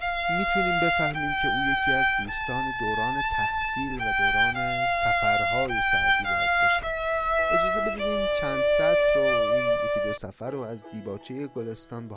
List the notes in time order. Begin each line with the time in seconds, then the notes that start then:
0.00 F5
1.13 G5
2.27 A5
3.99 G5
4.54 F5
5.68 G5
6.24 F5
6.82 E5
7.98 D5